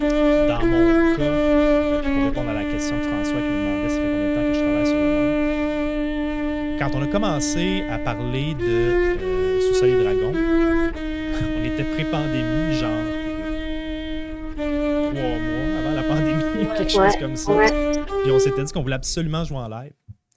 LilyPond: \new Staff \with { instrumentName = "viola" } { \time 4/4 \tempo 4 = 103 d'4 e'4 d'4. cis'8 | d'1~ | d'1~ | d'2~ d'8. f'4 fis'16~ |
fis'4.~ fis'16 e'4 dis'4~ dis'16~ | dis'1~ | dis'4 d'4 dis'2~ | dis'2 d'4 g'4 | }